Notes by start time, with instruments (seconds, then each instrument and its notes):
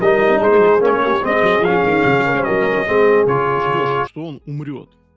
0.00 tuba G3, trombone D#4, horn A#4, trumpet D#5
0.39 tuba G#3, horn G#4, trumpet C5
0.79 tuba A#3, trombone C#4, trumpet C#5
1.03 horn G4
1.22 tuba G#3, trombone C4, horn G#4, trumpet D#5
1.42 tuba F#3
1.62 tuba F3, trombone C#4, trumpet F5
1.83 tuba D#3
2.05 tuba C#3
2.25 horn A#4
2.36 horn C5
2.43 tuba F#3, horn A#4, trumpet D#5
2.86 tuba G#3, trombone C4, horn G#4
3.26 tuba C#3, trombone F4, trumpet C#5